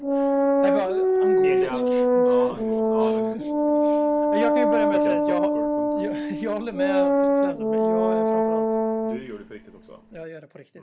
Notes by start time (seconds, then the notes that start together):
0.00 C#4
0.84 F#4
1.70 B3
2.55 A3
3.38 D4
6.72 C#4
7.54 A3